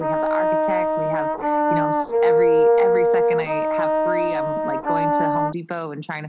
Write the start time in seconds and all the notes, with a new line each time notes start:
0.00 D#4
1.41 D4
2.08 A#3
3.45 D#4
4.84 D4